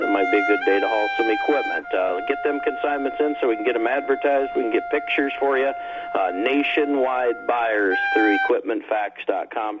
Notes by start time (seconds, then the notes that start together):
0.00 F5
0.60 G5
1.82 F5
7.90 G5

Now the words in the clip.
That might be a good day to haul some equipment. Uh, get them consignments in so we can get them advertised. We can get pictures for you. Uh, nationwide buyers through equipmentfacts.com.